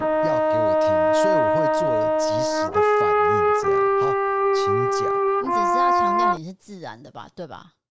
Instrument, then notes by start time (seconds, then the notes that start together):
trombone
0.00 D#4
2.74 G#4
3.62 G4
5.45 F4